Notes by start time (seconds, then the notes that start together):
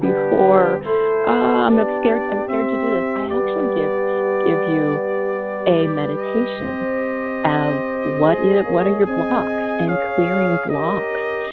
0.00 G3 B3 D4 G4
0.84 A3 E4 A4 C5
1.67 B3 D4 G4 D5
2.47 C4 E5
3.29 G3 B3 D5
5.78 G4 B4
6.16 D#5
6.59 C4 C5
8.23 G#3 G#4
8.63 A#3 C#5
9.05 C4 D#5 G#5
9.86 C#4 C#5 F5
10.68 G4 A#4 D#5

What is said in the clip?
before. Uh, I'm scared. I'm scared to do this. I actually give give you a meditation of what is what are your blocks and clearing blocks